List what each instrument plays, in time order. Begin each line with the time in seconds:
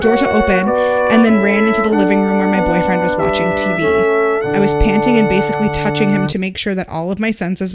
0.00 tuba A#3, trombone F#4, horn C#5, trumpet F#5
0.64 tuba B3, horn B4, trumpet D5
1.26 tuba C#4, trombone E4, horn A4, trumpet E5
1.90 tuba D4, trombone D4, trumpet F#5
2.54 tuba B3, horn B4
3.16 tuba G3, trumpet E5
3.79 tuba A3, trombone C#4, horn A4
4.41 tuba D3, trombone D4, trumpet F#5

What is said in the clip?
door to open, and then ran into the living room where my boyfriend was watching TV. I was panting and basically touching him to make sure that all of my senses